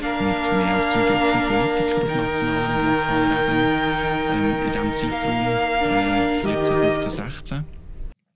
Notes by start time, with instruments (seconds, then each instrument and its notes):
0.00 cello A#3, viola D4, violin A#4 F5
2.05 cello D#3, viola D#4, violin G5
5.10 cello A#3, violin F5
5.79 viola D4
6.43 cello D#3, viola G4, violin D#5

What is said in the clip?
mit mehr als drei Dutzend Politikern auf nationaler und lokaler Ebene ähm, in diesem Zeitraum äh, 14, 15, 16.